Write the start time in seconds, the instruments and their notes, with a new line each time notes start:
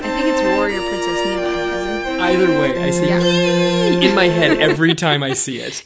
0.00 cello C4, viola D#4, violin C5 A5
0.68 cello A#3, viola F4, violin D5 A#5
1.37 violin G5
2.03 cello C4, viola E4, violin C5
2.72 cello F3, viola F4, violin A5
4.11 cello A3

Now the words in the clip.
I think it's Warrior Princess Nima, isn't? Either way, I say Yeah. yee in my head every time I see it.